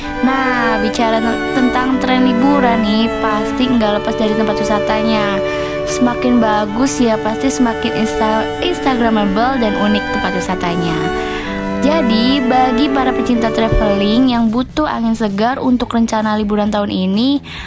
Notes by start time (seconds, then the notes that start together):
0.00 B3 D4 B4 G5
0.94 A3 F#4 F#5
1.90 G3 B4 E5
2.84 A3 C#4 A4
3.80 D3 F#4 D5
5.73 F#4
6.67 D4 A4 F#5
7.64 D4
8.56 C#4
9.52 B3 B4 G5
10.46 A3 F#4 F#5
11.41 G3 B4 E5
12.37 A3 C#4 A4
12.87 G4
13.31 D3 A3 F#4 D5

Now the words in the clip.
Nah, bicara tentang tren liburan nih, pasti nggak lepas dari tempat wisatanya. Semakin bagus ya, pasti semakin insta instagramable dan unik tempat wisatanya. Jadi, bagi para pecinta traveling yang butuh angin segar untuk rencana liburan tahun ini,